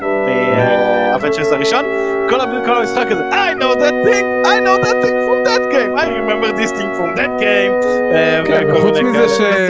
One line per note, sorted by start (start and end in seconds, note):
0.00 1.20 G3
0.00 1.20 D4
0.00 1.21 B4
0.00 0.59 E5
0.59 1.19 G5
1.19 2.40 A3
1.19 3.59 C#4
1.19 1.81 A4
1.19 2.39 E5
1.81 2.41 G4
2.40 3.60 A#3
2.40 7.80 F#4
2.40 3.57 F#5
3.57 5.99 B3
3.57 6.00 B3
3.57 5.97 D#5
6.01 7.18 A#3
6.01 7.19 C#4
6.01 7.21 E5
7.18 8.38 B3
7.18 8.97 D#5
7.80 8.40 G#4
8.40 9.58 G3
8.40 9.58 A#3
8.40 9.58 A#4
8.97 9.58 C#5